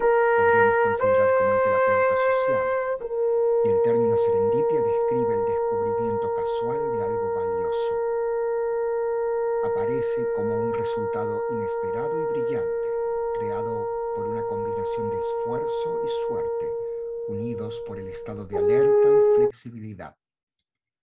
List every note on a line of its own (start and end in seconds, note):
0.00 0.99 A#4
0.99 2.99 C5
3.00 18.50 A#4
18.53 19.50 G#4